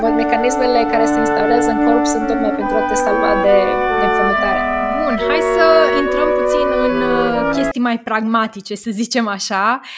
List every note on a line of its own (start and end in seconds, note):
0.00 0.86 D4
0.00 2.59 A4
0.00 2.59 F#5
0.07 3.07 D4
0.88 1.73 D3
1.74 2.17 D4
2.18 2.61 C#4
2.59 3.88 B3
2.59 3.01 B4
2.59 3.44 G5
3.05 3.46 E4
3.05 3.47 C#5
3.44 4.32 F#4
3.44 5.18 D5
3.44 4.30 F#5
3.88 4.31 A3
4.30 5.17 G#3
4.30 5.19 B3
4.30 6.02 E5
5.17 6.03 A#3
5.17 6.89 F#4
5.17 6.47 C#5
6.03 6.90 B3
6.03 6.87 D5
6.47 7.32 B4
6.87 7.71 E3
6.87 7.32 G4
6.87 7.30 C#5
7.32 7.71 C#4
7.32 7.53 A#4
7.32 7.53 D5
7.53 7.71 G#4
7.53 7.71 E5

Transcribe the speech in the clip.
mecanismele care se instaurează în corp sunt tocmai pentru a te salva de, de înfometare. Bun, hai să intrăm puțin în uh, chestii mai pragmatice, să zicem așa.